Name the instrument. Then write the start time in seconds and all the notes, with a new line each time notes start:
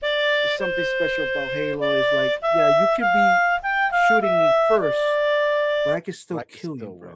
clarinet
0.01 D5
0.58 C5
1.79 D5
2.41 E5
3.00 F5
3.62 G5
3.91 F5
4.21 E5
4.80 D5